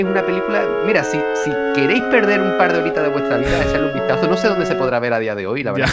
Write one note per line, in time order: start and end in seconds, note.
0.00 0.95 E4
0.00 0.48 F#4
0.00 0.98 A#4
0.00 0.97 C#5
0.48 0.97 G#4
0.95 1.44 D#4
0.95 1.97 A4
0.95 1.47 C5
0.95 2.94 F#5
1.48 1.99 C#4
1.48 1.97 C#5
1.97 2.95 C4
1.97 3.93 G#4
1.97 2.92 D#5
2.92 3.93 C#4
2.92 4.88 C#5
2.92 3.43 E5
3.43 3.91 D#5
3.91 4.92 F#3
3.91 4.41 A4
3.91 4.90 E5
4.41 4.90 F#4